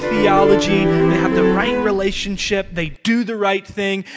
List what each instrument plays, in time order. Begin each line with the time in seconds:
0.00 cello D3, viola D4, violin F4 B4
0.34 violin A4
0.63 cello E3, violin E4 G4
0.97 viola C4
1.28 cello F#3, violin A4
1.59 cello G#3, viola B3, violin B4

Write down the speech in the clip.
theology, they have the right relationship, they do the right thing.